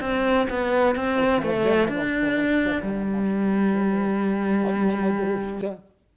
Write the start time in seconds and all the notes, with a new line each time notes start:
0.00 C4
0.49 B3
0.95 C4
1.42 A3
1.88 D4
2.82 G3